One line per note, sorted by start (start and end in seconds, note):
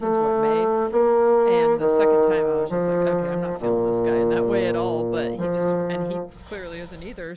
0.00 0.90 A3
0.91 1.78 A#3
1.78 2.67 D#3
2.69 3.59 F3
3.59 5.37 A#2
5.37 6.26 F3